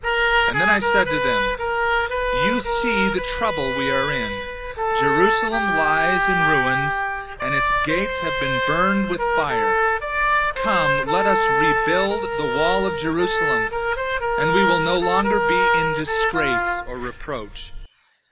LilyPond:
\new Staff \with { instrumentName = "oboe" } { \time 4/4 \tempo 4 = 114 ais'4 gis'8 ais'8 b'4 ais'4 | b'4 ais'4 b'2~ | b'4 a'4. g'4.~ | g'2 d''4 c''4~ |
c''4. ais'8 a'4 d''4 | c''4 a'2 ais'4~ | ais'4 a'4 ais'8 c''8 ais'4~ | ais'8 a'8 ais'4. a'8 f'4 | }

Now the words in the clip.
And then I said to them, you see the trouble we are in. Jerusalem lies in ruins and its gates have been burned with fire. Come, let us rebuild the wall of Jerusalem, and we will no longer be in disgrace or reproach.